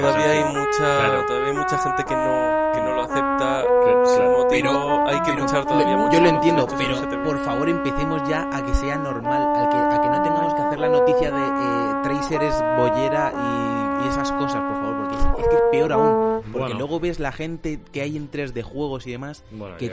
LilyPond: \new Staff \with { instrumentName = "trombone" } { \time 4/4 \tempo 4 = 117 dis'4 gis'2 fis'4 | dis'2 cis'4 b4~ | b4 cis'8 d'8 e'8 cis'8 d'4~ | d'4 cis'2.~ |
cis'2 d'2~ | d'4 b4 cis'2 | dis'2 cis'2~ | cis'2 ais4 a4 | }